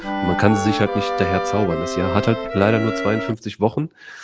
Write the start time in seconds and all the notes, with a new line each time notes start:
0.00 G3 D4 B4 G5
0.41 A3 C#5
0.83 B3 G4 D5 F5
1.66 C4 C5 E5
2.32 A4
2.49 C#4 A#4 E5